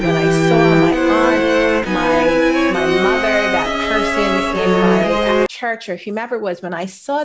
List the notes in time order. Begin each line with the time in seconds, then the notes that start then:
0.00 E3 E4 G4 G5
0.90 B3 C5 F#5
1.37 A3
1.82 B3 D#4 B4 G#5
2.28 C4 E4
2.53 C#5
2.73 F#4 D#5 F#5
3.20 G#4
3.64 C#4 E5
4.12 C#5
4.55 F#3 A4 D#5
5.03 G#3 G#4 C5
5.26 F#4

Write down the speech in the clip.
When I saw my aunt, my my mother, that person in my church or whomever it was, when I saw